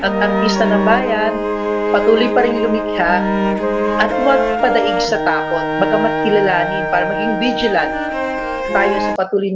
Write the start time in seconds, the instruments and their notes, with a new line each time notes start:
0.00 cello G3, horn A#3, violin A#4, flute D#5
0.54 horn D#4, flute C#5
1.00 cello G#3, violin G#4, flute C5
3.04 cello G3, violin A#4, flute A#4
3.57 cello G#3, violin G#4, flute C5
4.07 cello A3, violin C5, flute F5
4.57 cello A#3, horn D4, violin A#4
5.07 cello D#3, horn D#4, flute G5
7.62 cello D#4
7.92 cello D4
8.11 cello C4, violin C5
8.39 cello A#3
8.67 cello G#3, horn F4, flute G#5
8.92 horn D#4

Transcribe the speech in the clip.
at artista ng bayan, patuloy pa rin lumikha at huwag padaig sa takot, bagamat kilalanin para maging vigilant tayo sa patuloy